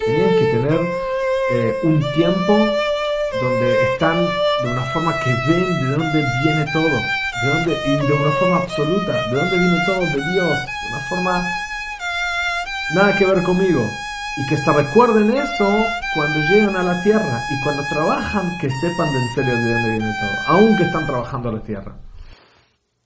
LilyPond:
\new Staff \with { instrumentName = "violin" } { \time 4/4 \tempo 4 = 90 a'4 c''2 d''4~ | d''4 c''4 d''4 e''4~ | e''4 f''4 g''4 f''8 dis''8 | cis''4 dis''4 f''4 g''16 fis''8. |
gis''2 f''4 g''4 | gis''2. f''4 | g''4 gis''2. | ais''4 gis''4 g''2 | }